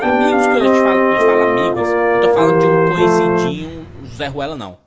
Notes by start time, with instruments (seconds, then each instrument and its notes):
0.00 tuba B3, trombone D4, horn G4, trumpet G5
0.31 trumpet F5
0.60 tuba C4, trombone C4, trumpet D#5
1.17 tuba A3, horn F4
1.75 tuba A#3, trombone A#3, trumpet D5
2.36 tuba E3, horn G4, trumpet C5
2.93 tuba F3, trombone A3, horn F4